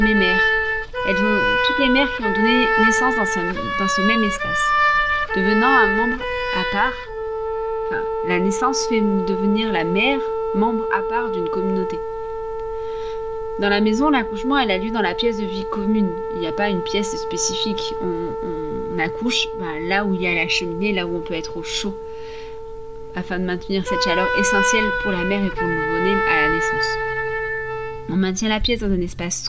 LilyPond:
\new Staff \with { instrumentName = "oboe" } { \time 4/4 \tempo 4 = 68 a'4 b'4. a'4. | cis''4 d''4 a'4 b'4 | a'1~ | a'1~ |
a'1~ | a'1~ | a'2. b'4~ | b'4 a'2. | }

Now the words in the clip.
mes mères. Elles ont toutes les mères qui ont donné naissance dans ce, dans ce même espace, devenant un membre à part. Enfin, la naissance fait devenir la mère membre à part d'une communauté. Dans la maison, l'accouchement, elle a lieu dans la pièce de vie commune. Il n'y a pas une pièce spécifique. On, accouche ben, là où il y a la cheminée, là où on peut être au chaud, afin de maintenir cette chaleur essentielle pour la mère et pour le nouveau-né à la naissance. On maintient la pièce dans un espace